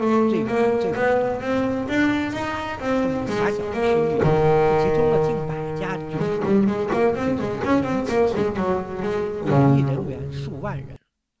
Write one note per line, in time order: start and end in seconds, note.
0.00 0.47 A3
0.47 0.94 A#3
0.95 1.41 B3
1.41 1.87 C4
1.88 2.32 D4
2.32 2.79 D#4
2.80 3.27 C4
3.27 3.73 G#3
3.73 4.20 A#3
4.23 6.19 D#3
6.19 6.42 G#3
6.45 6.66 G3
6.66 6.89 G#3
6.92 7.15 A#3
7.15 7.38 C4
7.38 7.62 G#3
7.64 7.83 C#4
7.83 8.06 C4
8.08 8.31 A#3
8.35 8.56 G#3
8.56 9.02 F#3
9.02 9.49 G#3
9.49 9.96 C#3